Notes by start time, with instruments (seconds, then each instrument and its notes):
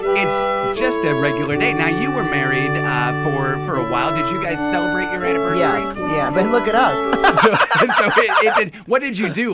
0.00 tuba G3, saxophone G4, violin B4, oboe E5
0.75 tuba A3, saxophone E4, violin A4, oboe C#5
1.50 tuba D3, saxophone F#4, oboe D5
3.70 tuba C#4, saxophone E4, oboe E5
4.47 tuba D4, saxophone D4, oboe F#5
5.19 tuba A3, saxophone C#4, oboe E5
5.58 tuba G3
5.94 tuba F#3, saxophone D4, oboe D5
6.31 tuba G3, violin B4, oboe E5
6.67 tuba A3, saxophone C#4, violin A4
7.04 violin G4